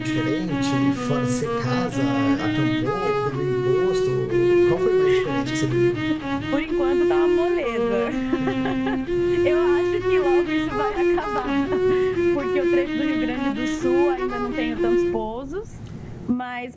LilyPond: \new Staff \with { instrumentName = "viola" } { \time 4/4 \tempo 4 = 126 dis'4 cis'4 b4 ais8 b8 | cis'4 dis'4 gis'4 fis'4~ | fis'4 f'4 fis'4 cis'8 dis'8 | f'8 dis'8 cis'8 dis'8 f'2 |
ais4 c'2 f'4~ | f'4 fis'8 f'8 dis'8 gis'8 f'8 gis'8 | cis'8 fis'4 f'8 fis'8 f'8 dis'4 | cis'8 dis'8 f'8. fis'16 gis'8 dis'8 f'4 | }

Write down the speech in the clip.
diferente, fora ser casa, acampou ou dormiu em posto? Qual foi mais diferente que você dormiu? Por enquanto tá uma moleza. Eu acho que logo isso vai acabar, porque o trecho do Rio Grande do Sul ainda não tenho tantos pousos, mas